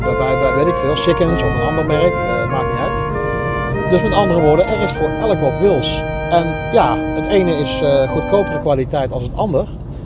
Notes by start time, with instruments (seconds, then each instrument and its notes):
0.00 tuba A3, trombone F4, horn C5, trumpet F5
0.62 tuba A#3, trumpet C#5
0.94 tuba C#4, horn A#4
1.23 tuba C4, trombone F#4, horn A4, trumpet D#5
1.55 tuba A#3, horn A#4
1.87 tuba A3, trombone F4, horn C5, trumpet F5
2.17 tuba F3
2.48 tuba A#3, horn A#4, trumpet C#5
3.09 tuba G#3, trumpet D5
3.71 tuba G3, trombone D#4, trumpet D#5
4.02 tuba D#3
4.35 tuba A#3, trumpet F5
4.63 trombone D4
4.93 tuba D#3, trombone D#4, trumpet G5
6.80 tuba D#4
7.43 tuba C4, horn C5
8.05 tuba B3, trombone D4, horn D5